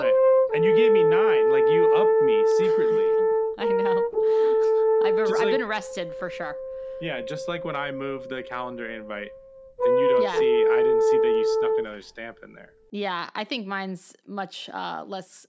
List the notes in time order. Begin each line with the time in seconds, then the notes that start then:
0.00 C5
0.49 A4
3.59 A#4
4.13 A4
5.66 C5
9.79 B4
10.33 A4